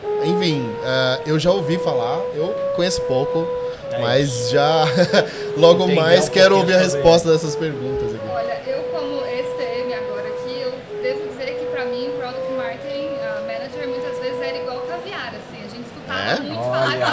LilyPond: \new Staff \with { instrumentName = "horn" } { \time 4/4 \tempo 4 = 127 gis'4 ais'2 b'4~ | b'4 cis''4 b'2 | cis''4 b'4.~ b'16 a'8 gis'8.~ | gis'8. a'8 b'4 cis''4 b'8 a'16~ |
a'16 gis'4 cis''4 b'4.~ b'16~ | b'2. gis'4 | b'2 c''4 cis''4~ | cis''4 b'2. | }